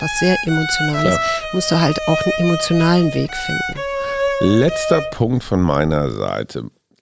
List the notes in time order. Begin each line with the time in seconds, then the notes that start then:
0.00 G#5
0.47 F#5
0.93 E5
1.40 D#5
3.28 F#5
3.75 C#5
4.67 D#5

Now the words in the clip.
was sehr Emotionales, Klar. musst du halt auch einen emotionalen Weg finden. Letzter Punkt von meiner Seite.